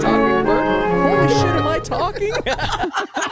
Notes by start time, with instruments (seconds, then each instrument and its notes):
0.00 double bass A3, saxophone C#4, flute E4, oboe C#5
0.22 flute F#4
0.42 double bass G#3, saxophone D#4, flute G#4, oboe C5
0.66 double bass F#3
0.88 double bass F3, saxophone C#4, oboe C#5
1.15 double bass C#3
1.36 double bass G#2, oboe D#5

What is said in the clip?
talking bird? Holy shit, am I talking?